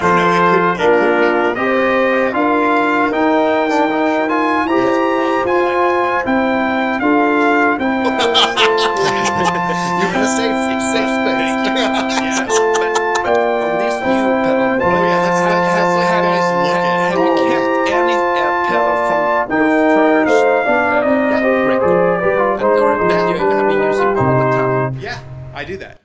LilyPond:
<<
  \new Staff \with { instrumentName = "trumpet" } { \time 4/4 \tempo 4 = 77 c''4 ais'4 dis''4 f''4 | g''4. gis''8 ais''4 gis''4 | g''4 f''4 g''4 a''4~ | a''4 g''2. |
a''4 g''2 a''4~ | a''2 ais''4 a''4~ | a''4 g''4 f''4 dis''4 | d''4 c''4 b'4 c''4 | }
  \new Staff \with { instrumentName = "horn" } { \time 4/4 a'4 f'4 c''4 ais'4~ | ais'2 c''2~ | c''4 a'4 c''2~ | c''1~ |
c''4 d''4 c''2~ | c''1 | d''4 ais'4 c''8 d''4 c''8~ | c''8 b'8 c''8 gis'8 g'2 | }
  \new Staff \with { instrumentName = "trombone" } { \time 4/4 f'4 d'4 g'4 f'4 | dis'8. d'16 dis'8 f'8 g'4 f'4 | e'4 f'4 e'4 f'4~ | f'4 e'2. |
f'2 e'4 f'4~ | f'2 g'4 f'4~ | f'4 dis'4. d'8 dis'8 g'8 | gis'8 g'16 f'16 dis'16 d'16 dis'8 d'8 dis'16 f'16 dis'4 | }
  \new Staff \with { instrumentName = "tuba" } { \time 4/4 f4 ais4 c'4 d'4 | dis'2 e'4 f'4 | c'4 d'4 c'8 ais8 a8 g8 | f4 c'2. |
a4 ais4 c'4 f4~ | f2 e'4 f'4 | ais4 dis'4 a8 b8 c'4 | f8 g8 gis8 f8 g4 c4 | }
>>